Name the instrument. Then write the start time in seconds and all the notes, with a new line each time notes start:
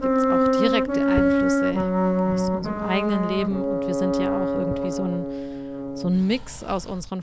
bassoon
0.00 C4
0.86 C#4
1.74 F#3
2.63 G#3
3.49 C#3